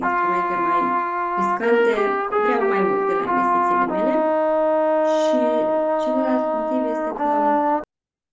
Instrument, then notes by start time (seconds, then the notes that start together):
trombone
0.02 F4
1.61 A#4
1.96 G4
2.32 G#4
2.59 G4
3.26 F4
3.89 D#4
7.17 D4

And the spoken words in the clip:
instrumente mai riscante, vreau mai multe la investițiile mele și celălalt motiv este că